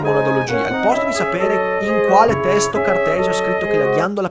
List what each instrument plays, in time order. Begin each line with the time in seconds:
0.00 tuba G#3, trombone D#4, horn C5, trumpet G#5
0.48 tuba A#3, trombone C#4, horn C#5, trumpet F#5
0.69 tuba C4, trombone D#4, horn D#5
0.91 tuba C#4, trombone E4, trumpet E5
1.14 trombone G#4, horn C#5
1.36 tuba F#3, trombone A4, trumpet D#5
1.81 tuba G#3, horn C5
1.87 trombone G#4
2.07 trombone F#4
2.27 tuba C#3, trombone E4, horn G#4, trumpet C#5
2.73 tuba C#4, trombone G#4, horn C#5, trumpet E5
3.16 tuba F#3, trombone A4, trumpet D#5
3.60 tuba G#3, trombone G#4, horn C5
3.84 trombone F#4